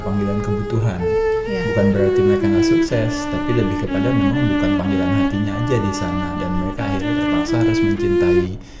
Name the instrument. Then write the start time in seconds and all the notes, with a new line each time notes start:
viola
0.00 G#4
0.99 A4
1.45 A#4
1.94 F#4
2.40 E4
2.89 D4
3.87 C#4
4.33 D4
4.84 C#4
5.31 D4
6.77 C#4
7.01 D4
7.47 E4
7.98 F4